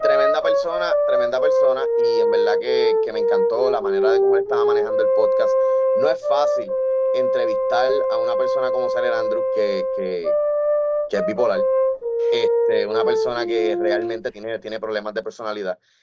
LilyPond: \new Staff \with { instrumentName = "horn" } { \time 4/4 \tempo 4 = 135 dis''4 cis''8 dis''8 d''4 c''4 | ais'2 a'4 ais'4 | gis'8 g'4. gis'4 c''4~ | c''2 d''4 c''4~ |
c''1~ | c''2. d''4~ | d''4 dis''8 d''8 c''4 ais'4~ | ais'4 a'4 f'2 | }